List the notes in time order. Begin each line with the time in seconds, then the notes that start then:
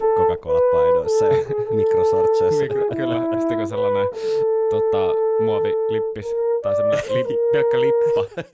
0.00 A4
0.46 B4
1.03 A4
1.46 G#4
1.66 A4
2.68 G#4
2.89 E4
3.71 B4
4.12 A4
6.21 A#4
6.62 D5
7.07 C5
7.25 A#4